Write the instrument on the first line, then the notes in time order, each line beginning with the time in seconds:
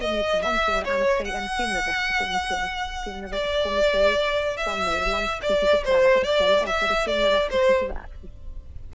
violin
0.00 D#5
0.42 E5
0.84 C#5
1.24 F#5
3.32 D5
4.57 E5
5.42 D5
5.85 C5
6.23 D5
6.66 E5
7.07 D5
7.50 C5